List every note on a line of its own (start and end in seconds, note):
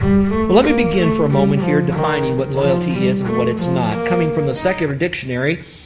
0.01 0.30 G3
0.30 0.63 A3
0.65 0.98 A#3
0.98 1.30 A3
1.30 1.61 G3
1.61 1.93 F3
1.95 2.61 D#3
2.61 2.93 F3
2.93 3.26 G3
3.27 3.59 A3
3.59 3.91 F3
3.92 4.55 A#3
4.55 4.88 D#4